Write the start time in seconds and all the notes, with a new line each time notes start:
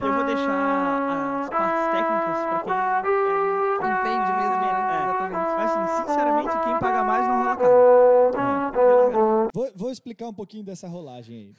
0.00 C#4
1.51 E4
2.68 F#4
3.04 G4
3.81 F#4
5.32 E4
6.06 D4
6.46 E4
6.83 F#4
7.57 B3
8.35 C#4
8.74 B3
9.11 A3